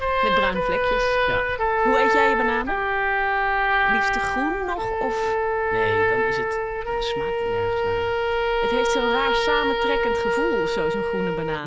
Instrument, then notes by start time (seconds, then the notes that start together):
oboe
0.00 C5
0.54 B4
1.58 A4
2.66 G4
4.77 A4
6.85 A#4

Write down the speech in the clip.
Met bruine vlekjes. Ja. Hoe eet jij je bananen? Liefst groen nog of... Nee, dan is het... Dan smaakt het nergens naar. Het heeft zo'n raar samentrekkend gevoel of zo, zo'n groene banaan.